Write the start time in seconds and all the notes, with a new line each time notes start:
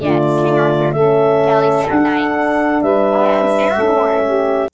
0.00 D3 A3 F4 D5
0.92 A3 C#4 A4 E5
1.89 D4 F#5
2.81 G3 B4 E5
3.74 A3 C#4 A4
4.24 G4